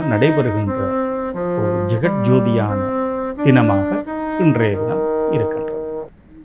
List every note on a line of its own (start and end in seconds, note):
0.00 0.66 D#4
0.66 1.33 C4
1.33 2.00 F3
2.01 2.67 G3
2.67 3.34 C4
3.36 4.04 D4
4.05 4.71 D#4
4.71 6.06 D#3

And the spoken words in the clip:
நடைபெறுகின்ற ஒரு ஜெகஜோதியான தினமாக இன்றைய தினம் இருக்கின்றது.